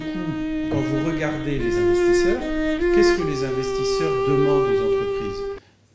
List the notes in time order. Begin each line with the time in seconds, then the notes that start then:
0.00 D#4
1.59 F4
2.39 D#4
2.79 F4
3.18 G4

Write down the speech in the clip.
coup, quand vous regardez les investisseurs, qu'est-ce que les investisseurs demandent aux entreprises?